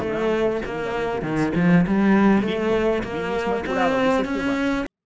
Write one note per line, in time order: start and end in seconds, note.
0.00 0.61 A3
0.65 1.21 A#3
1.21 1.52 D#3
1.55 1.85 F3
1.87 2.42 G3
2.42 3.02 A3
3.03 3.64 A#3
3.66 4.24 C4
4.24 4.85 C#4